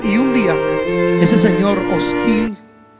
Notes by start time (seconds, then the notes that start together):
0.00 D#3 G4 A#4 C5
0.84 F3 F4 A4
1.25 D#4
1.64 A#2 D4 F4 A#4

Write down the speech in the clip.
Y un día ese Señor hostil,